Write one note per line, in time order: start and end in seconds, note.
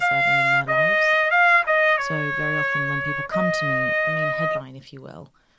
0.00 0.65 F5
0.67 1.30 D#5
1.30 1.63 F5
1.66 1.97 D#5
1.97 3.29 C#5
3.31 4.62 D#5